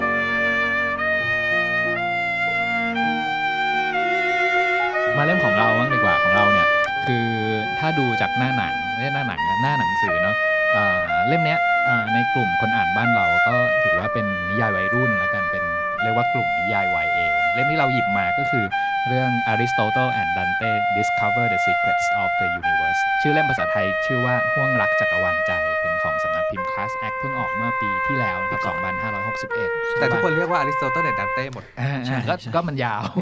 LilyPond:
\new Staff \with { instrumentName = "trumpet" } { \time 4/4 \tempo 4 = 61 d''4 dis''4 f''4 g''4 | f''4 dis''4 d''4 g''4~ | g''4. ais''8. dis''4 f''8.~ | f''16 g''4 f''8 dis''8 d''4.~ d''16~ |
d''16 f''2~ f''8. g''4~ | g''4 f''2 g''4 | dis''2. c''4~ | c''2 ais'4 c''4 | }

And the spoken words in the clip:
มาเล่มของเราบ้างดีกว่าของเราเนี่ยคือถ้าดูจากหน้าหนังไม่ใช่หน้าหนังหน้าหนังสือเนาะะเล่มเนี้ยในกลุ่มคนอ่านบ้านเราก็ถือว่าเป็นนิยายวัยรุ่นละกันเป็น เรียกว่ากลุ่มนิยาย YA เล่มที่เราหยิบมาก็คือ เรื่อง Aristotle and Dante Discover the Secrets of the Universe ชื่อเล่มภาษาไทยชื่อว่าห่วงรักจักรวาลใจเป็นของสำนักพิมพ์ Class Act เพิ่งออกเมื่อปีที่แล้วนะครับปีก่อน 2561 แต่ทุกคนเรียกว่าอริสโตเติลเนดันเต้หมดอ่าใช่ก็ใช่ก็มันยาว